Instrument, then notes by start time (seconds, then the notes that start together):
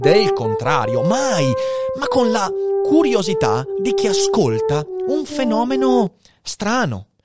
horn
0.01 G4
0.41 A4
0.63 B4
0.81 C5
2.01 B4
2.44 G4
3.23 A4
3.64 G4
4.44 A4
4.85 F#4
5.29 D4
5.67 G4